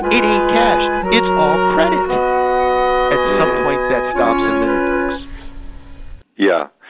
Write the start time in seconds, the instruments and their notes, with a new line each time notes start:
0.00 bassoon G#3, clarinet F4, oboe B4, flute G#5
1.01 bassoon F#3, clarinet F#4, oboe A#4, flute A#5
2.05 bassoon B3, oboe D#5, flute F#5
3.15 flute G#5
4.12 bassoon C#4, clarinet F4, oboe C#5
4.66 oboe B4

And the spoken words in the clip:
It ain't cash. It's all credit. At mm. some point that stops mm-hmm. and then it breaks. Yeah,